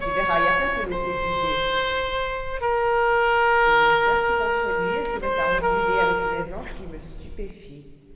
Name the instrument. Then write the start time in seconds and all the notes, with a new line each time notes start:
oboe
0.00 C#5
0.90 C5
2.60 A#4
5.21 C5
5.61 A#4